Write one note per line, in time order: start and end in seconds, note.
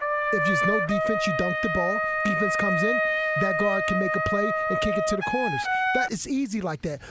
0.00 0.87 D5
0.88 5.20 D#5
5.20 5.64 G#5
5.64 6.08 F#5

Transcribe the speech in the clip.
If there's no defense, you dunk the ball. Defense comes in, that guard can make a play and kick it to the corners. That is easy like that.